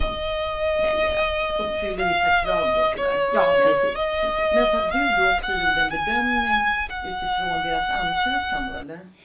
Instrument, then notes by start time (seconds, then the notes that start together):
violin
0.00 D#5
1.98 F5
2.44 D#5
2.97 C#5
3.95 D#5
4.90 F5
5.42 F#5
5.90 G#5
6.89 F#5